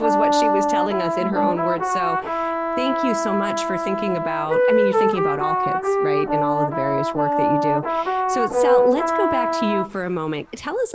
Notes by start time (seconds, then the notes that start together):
0.00 D4
0.89 E4
1.33 D4
1.56 E4
1.79 F#4
2.25 E4
4.49 B4
4.92 A4
5.16 G4
5.39 F#4
5.83 G4
6.27 D4
6.70 E4
7.15 D4
7.84 E4
8.05 F#4
8.52 B3
8.99 E4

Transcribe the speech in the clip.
was what she was telling us in her mm-hmm. own words. So thank you so much for thinking about i mean you're thinking about all kids right in all of the various work that you do. So sal let's go back to you for a moment. Tell us